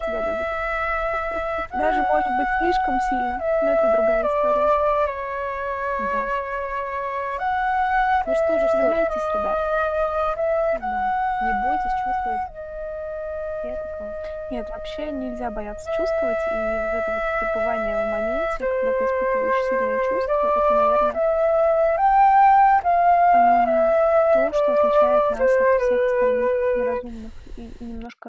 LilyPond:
\new Staff \with { instrumentName = "flute" } { \time 4/4 \tempo 4 = 71 e''2 fis''2 | e''4 d''4 cis''2~ | cis''8. fis''4 e''4 dis''4~ dis''16~ | dis''16 e''8 fis''2 dis''4~ dis''16~ |
dis''2~ dis''8. e''4~ e''16~ | e''2 c''2 | d''4 e''4 g''4 f''4 | e''4 d''4 c''8 b'4. | }